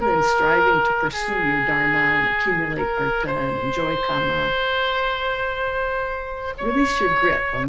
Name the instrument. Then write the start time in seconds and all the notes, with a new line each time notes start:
oboe
0.00 A#4
1.12 G#4
2.76 A#4
3.26 C5
6.57 C#5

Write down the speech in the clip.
than striving to pursue your dharma and accumulate artha and enjoy kama, release your grip on